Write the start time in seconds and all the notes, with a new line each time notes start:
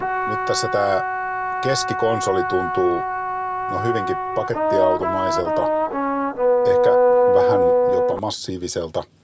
0.00 F#4
4.54 D#4
5.02 E4
5.45 D#4
5.91 C#4
6.35 B3